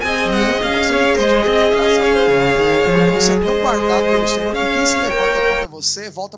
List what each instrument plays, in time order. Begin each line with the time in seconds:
0.00 cello C4, viola G#4, violin D#5 G#5
0.32 violin F#5
0.62 cello C#4, violin F5
0.90 violin C#5
1.15 cello G#3, violin C5 D#5
1.45 cello C4, violin D#5
1.70 cello C#4, violin F5
2.02 violin C#5
2.13 violin C5
2.27 cello C#3, violin C#5
2.57 cello D#3
2.86 cello F3
3.13 cello F#3
3.42 cello G#3, violin C5 D#5
4.52 cello C#4, violin C#5 F5
5.08 cello A#3, viola A#4, violin G5